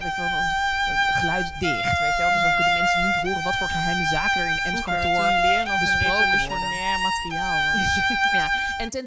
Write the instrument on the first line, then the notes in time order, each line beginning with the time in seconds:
violin
0.00 G5
1.62 F5
3.24 G5
4.87 F5
5.65 G5
6.49 A#5
7.30 G5